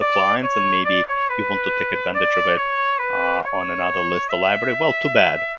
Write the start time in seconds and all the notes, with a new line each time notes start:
0.00 D5
0.42 C#5
0.84 D5
1.08 C#5
1.29 B4
2.14 D5
2.57 C#5
2.98 B4
3.43 C#5
4.28 E5